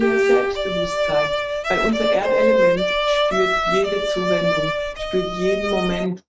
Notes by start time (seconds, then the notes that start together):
0.00 G4
0.55 D5
1.64 E5
1.92 D5
2.23 C5
2.77 D5
3.31 E5
3.84 D5
4.96 D#5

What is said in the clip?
mehr Selbstbewusstsein, weil unser Erdelement spürt jede Zuwendung, spürt jeden Moment,